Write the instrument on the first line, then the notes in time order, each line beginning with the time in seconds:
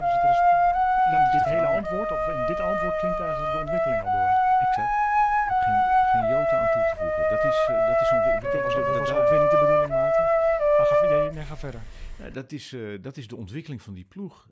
flute
0.00 F5
0.73 F#5
1.44 E5
1.82 D#5
3.65 E5
4.03 F#5
4.75 G#5
5.48 F#5
6.21 E5
6.96 D#5
7.66 E5
8.42 C#5
9.13 D5
9.89 E5
10.59 D5